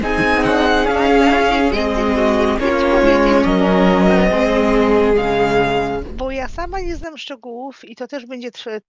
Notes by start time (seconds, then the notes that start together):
0.00 C4 D#4 G#4 G#5
0.44 F#5
0.86 C#4 F5
1.72 G#3 C4 D#5
2.14 F#4
2.58 A#3 C#4 F4 C#5
3.01 G#3
3.43 F#3 A#4 D#5
4.28 G#3 C4 G#4
5.14 C#3 G#3 F5